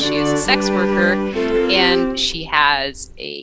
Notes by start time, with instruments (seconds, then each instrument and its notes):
0.00 cello D3, viola D4, violin F#4 D5
0.45 cello G3, violin G4 B4
1.31 cello A3, viola C4, violin F4 A4
1.57 cello A#3
1.74 violin G4
1.81 cello C4